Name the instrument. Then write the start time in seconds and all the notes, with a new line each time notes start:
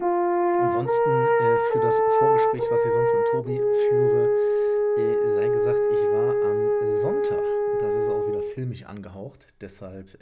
horn
0.00 F4
0.85 A#4
1.70 A4
2.58 A#4
3.45 G#4